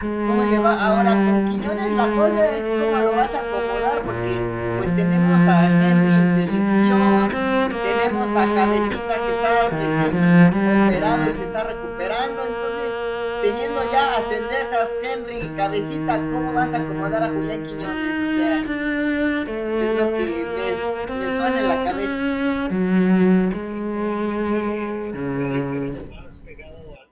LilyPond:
\new Staff \with { instrumentName = "cello" } { \time 4/4 \tempo 4 = 74 gis4 g4 gis4 a4 | ais4 ais,4 f2 | g4 c'8 ais8 gis4 ais4 | dis8 f8 g8 dis8 ais2~ |
ais2. dis4~ | dis2 dis'4 d'4 | a4 ais4 c'4 cis'4 | fis4 gis2 cis4 | }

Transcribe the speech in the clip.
cómo le va. Ahora con Quiñones la cosa es cómo lo vas a acomodar, porque pues tenemos a Henry en selección, tenemos a Cabecita que está recién operado y se está recuperando, entonces teniendo ya a Cendejas, Henry Cabecita, ¿cómo vas a acomodar a Julián Quiñones? O sea, es lo que me, me suena en la cabeza probablemente eh, puede ir pegado más, pegado